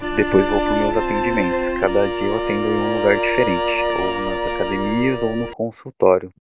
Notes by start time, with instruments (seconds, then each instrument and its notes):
0.00 cello D4, viola F4, violin D5 A5
0.95 cello C4, violin C5
1.81 cello A#3, violin D5 A#5